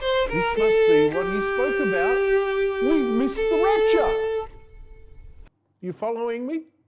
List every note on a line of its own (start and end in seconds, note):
0.00 0.28 C5
0.29 0.56 A#4
0.56 1.11 A4
1.12 3.35 G4
3.35 4.46 A4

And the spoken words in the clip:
This must be what he spoke about We've missed the rapture. You following me?